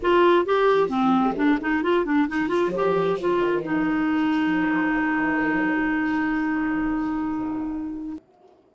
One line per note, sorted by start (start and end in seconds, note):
0.02 0.45 F4
0.45 0.89 G4
0.89 1.34 C4
1.36 1.58 D4
1.60 1.82 D#4
1.82 2.05 F4
2.05 2.27 D4
2.28 2.48 D#4
2.48 2.70 F4
2.75 3.19 G4
3.19 3.62 F4
3.62 8.17 D#4